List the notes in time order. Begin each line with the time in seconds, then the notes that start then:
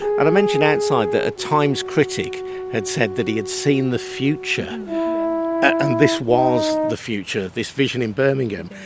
0.00 G#4
1.35 F#4
4.86 E4
6.28 D#4